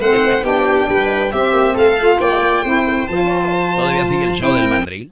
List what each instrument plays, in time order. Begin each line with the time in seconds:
0.00 tuba A3, saxophone C4, viola C5, violin F#5
0.43 tuba B3, saxophone D4, viola G4, violin G5
0.88 tuba G3, viola B4
1.31 saxophone C4, tuba C4, viola G4, violin E5
1.52 tuba A#3
1.74 tuba A3, viola A4, violin F5
1.98 saxophone F4
2.20 tuba A#3, viola D5, violin G5
2.63 tuba C4, saxophone E4, viola C5
3.07 tuba F3, saxophone F4, violin A5
4.38 tuba C4, saxophone E4, violin G5
4.61 viola A#4